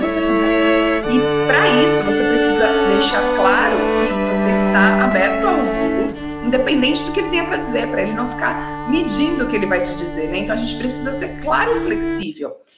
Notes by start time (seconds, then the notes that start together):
0.00 A3 E4 C#5 E5
1.01 D3 A4 D5 F#5
2.03 D4 A4
2.58 C#4
3.09 B3 B4
3.58 A3
4.08 G3 E5
5.08 A3 C#4 A4
6.11 D3 D4 F#5
11.72 E4